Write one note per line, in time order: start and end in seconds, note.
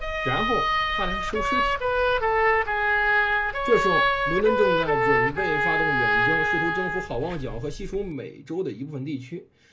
0.00 1.32 D#5
1.34 1.78 C#5
1.80 2.20 B4
2.20 2.64 A4
2.66 3.53 G#4
3.53 4.42 C#5
4.44 4.86 B4
4.86 5.30 A4
5.35 7.12 G#4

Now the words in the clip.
然后他来收尸体。这时候，伦敦正在准备发动远征，试图征服好望角和西属美洲的一部分地区。